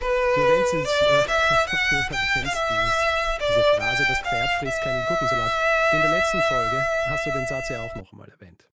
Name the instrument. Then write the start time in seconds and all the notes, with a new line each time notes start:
violin
0.01 B4
0.85 D5
1.27 E5
1.67 F#5
2.12 G5
2.44 F5
2.54 E5
3.40 D5
3.80 G5
4.24 F5
4.64 E5